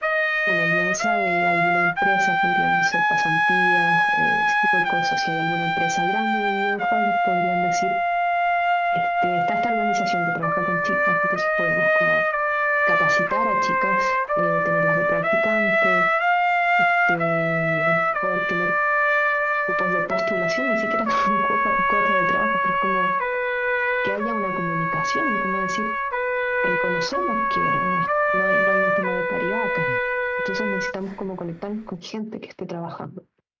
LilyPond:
\new Staff \with { instrumentName = "trumpet" } { \time 4/4 \tempo 4 = 62 dis''4 f''4 g''4 gis''4~ | gis''4 g''2 f''4~ | f''2~ f''8. d''4 dis''16~ | dis''8. d''4 c''4 d''4 e''16~ |
e''8. f''4 e''4 d''4~ d''16~ | d''8. e''4 cis''2~ cis''16 | b'4 cis''2 b'4 | cis''4 d''4 b'2 | }